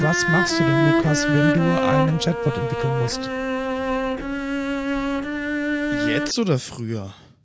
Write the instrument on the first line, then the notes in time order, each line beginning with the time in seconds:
cello
0.00 F4
0.48 E4
1.05 D4
1.57 C4
2.09 A#3
3.11 C4
4.20 C#4
5.23 D4